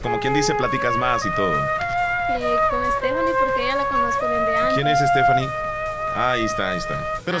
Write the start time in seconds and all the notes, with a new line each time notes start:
0.04 G#4
0.61 C#5
1.21 D#5
1.78 F5
2.40 D#5
2.69 C#5
3.00 C5
3.59 C#5
4.19 D#5
4.81 F5
5.39 D#5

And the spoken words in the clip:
Como quien dice, platicas más y todo. Eh, con Stephanie, porque ella la conozco desde antes. ¿Quién es Stephanie? Ah, ahí está, ahí está. Pero Ah.